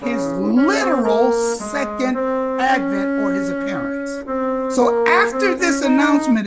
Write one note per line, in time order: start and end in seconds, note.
0.00 0.53 C#3
0.54 0.80 C#4
0.80 1.03 C4
1.03 1.56 A#3
1.59 2.12 G#3
2.13 2.66 C4
2.66 4.25 C#4
4.26 4.78 C4
4.78 5.31 A#3
5.31 5.57 C4
5.58 5.82 C#4
5.82 6.35 D#4